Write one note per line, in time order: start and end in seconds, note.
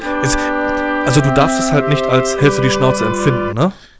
0.00 1.19 B3
0.00 1.19 D4
0.00 1.76 G4
0.00 1.18 D5
1.18 2.37 C4
1.18 1.79 C4
1.18 2.36 E5
1.79 2.97 G4
1.79 2.36 C5
2.36 3.53 G3
2.36 3.53 B4
2.36 3.53 D5
2.98 3.53 F4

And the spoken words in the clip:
Ist, also du darfst es halt nicht als hältst du die Schnauze empfinden, ne?